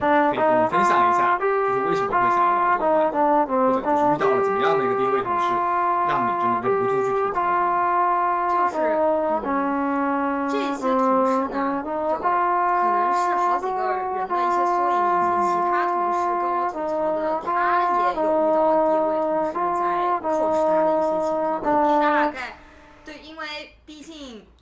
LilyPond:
\new Staff \with { instrumentName = "trombone" } { \time 4/4 \tempo 4 = 86 d'8 dis'8 f'4 g'4 f'4 | dis'8 d'8 c'8 d'8 g'4. f'8~ | f'4. g'4 f'4.~ | f'8 dis'4 cis'2 c'8~ |
c'8 cis'8 dis'8 f'2 fis'8~ | fis'8 f'2.~ f'8 | dis'4 f'4 dis'2 | f'4 dis'2 d'4 | }